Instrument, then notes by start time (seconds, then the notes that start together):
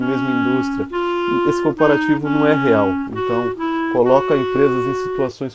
clarinet
0.00 C#4
0.90 F4
1.75 D#4
2.20 C#4
3.12 F#4
3.55 E4
4.02 F#4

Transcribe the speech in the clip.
mesma indústria? Esse comparativo não é real. Então, coloca empresas em situações